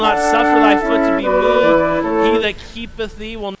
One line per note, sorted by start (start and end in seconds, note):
0.00 0.80 D4
0.00 0.81 D4
0.00 1.22 A4
0.00 0.80 F#5
0.80 1.22 C#4
0.80 1.21 E4
0.80 1.21 E5
1.22 1.61 B3
1.22 1.61 F#4
1.22 2.02 B4
1.22 2.02 D5
1.61 2.02 E3
1.61 2.42 E4
2.02 2.43 A3
2.02 2.43 A4
2.02 2.42 C#5